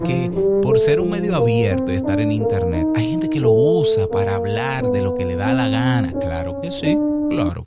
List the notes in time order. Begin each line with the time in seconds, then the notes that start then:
0.00 F3
0.35 G3
0.67 A3
0.99 F3
1.37 A#3
1.70 C4
2.03 D4
2.40 A#3
2.72 D#4
3.42 A3
4.11 A#3
4.79 B3
5.43 C4
6.13 C#4
6.83 D4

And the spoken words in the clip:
que por ser un medio abierto y estar en Internet, hay gente que lo usa para hablar de lo que le da la gana. Claro que sí, claro